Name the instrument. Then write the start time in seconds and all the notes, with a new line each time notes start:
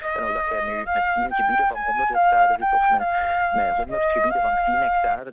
flute
0.01 D#5
0.85 F5
1.29 G5
1.74 G#5
2.14 F5
2.60 G5
2.99 F5
3.89 D#5
4.30 F5